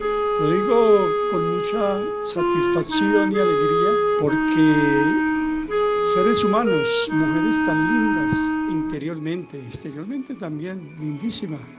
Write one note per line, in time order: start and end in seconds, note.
0.00 2.35 G#4
2.35 2.82 F4
2.88 3.31 D#4
3.31 4.25 G#4
4.25 5.67 D#4
5.67 6.61 G#4
6.62 7.07 A#4
7.07 8.96 D#4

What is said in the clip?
Lo digo con mucha satisfacción y alegría porque seres humanos, mujeres tan lindas, interiormente, exteriormente también, lindísima,